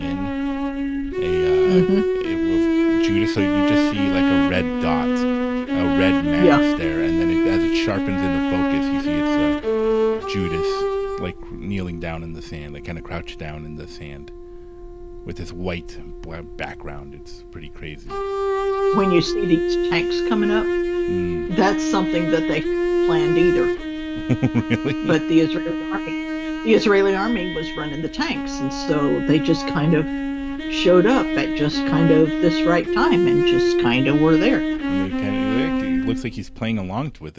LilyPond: \new Staff \with { instrumentName = "viola" } { \time 4/4 \tempo 4 = 53 cis'4 fis'4 e'4 d'8 cis'8 | b4 cis'8 d'8 e'4 cis'4 | d'8 a8 g'4 f'2~ | f'1 |
g'4 f'2 dis'4 | f'4 dis'2.~ | dis'4 cis'2 dis'4 | cis'8 dis'8 f'4 dis'8. cis'16 c'4 | }